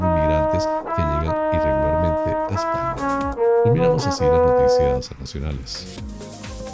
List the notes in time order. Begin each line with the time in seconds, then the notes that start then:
0.00 D#4
0.87 E4
1.26 D#4
2.54 E4
2.97 C#4
3.35 A#3
3.75 B3
4.01 C#4
4.18 B3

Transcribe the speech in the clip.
de inmigrantes que llegan irregularmente a España. Culminamos así las noticias nacionales.